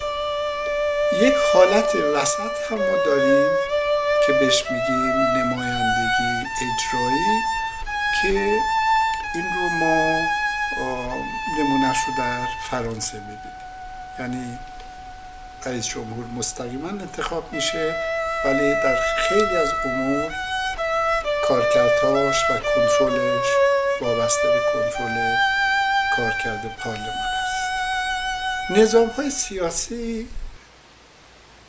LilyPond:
\new Staff \with { instrumentName = "violin" } { \time 4/4 \tempo 4 = 65 d''2. cis''4 | d''4 e''4 fis''4 a''4~ | a''8 gis''8 a''4 gis''2 | a''2 fis''2~ |
fis''2. e''4~ | e''2 fis''8 e''8 d''4 | e''8 d''8 cis''4 d''4 g''4~ | g''4 fis''2. | }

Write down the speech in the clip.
یک حالت وسط هم ما داریم که بهش میگیم نمایندگی اجرایی که این رو ما نمونهش رو در فرانسه می‌بینیم. یعنی رئیس جمهور مستقیما انتخاب میشه ولی در خیلی از امور کارکردهاش و کنترلش وابسته به کنترل کارکرد پارلمان است. نظام های سیاسی